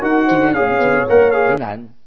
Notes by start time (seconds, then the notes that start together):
0.00 D#4 F#4 A#4 F#5
0.26 C5
0.53 C#4 G#4 C#5 F5
0.78 B3
1.08 A#3 A#4 F#5
1.31 G#4 F5